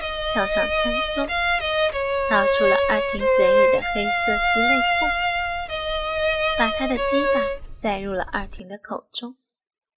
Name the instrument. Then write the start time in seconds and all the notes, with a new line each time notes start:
violin
0.00 D#5
1.28 F5
1.60 D#5
1.92 C#5
3.19 C5
3.81 F5
5.68 D#5
6.96 C#5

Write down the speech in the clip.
跳上餐桌，掏出了二婷嘴里的黑色丝内裤，把他的鸡巴塞入了二婷的口中，